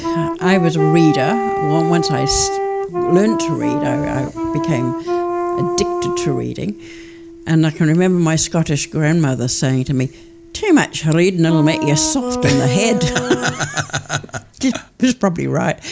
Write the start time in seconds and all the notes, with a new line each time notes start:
0.00 E4
0.37 F#4
0.73 G4
2.89 F4
3.23 E4
3.57 D4
4.31 E4
5.02 F4
6.44 E4
11.43 D#4
12.15 B3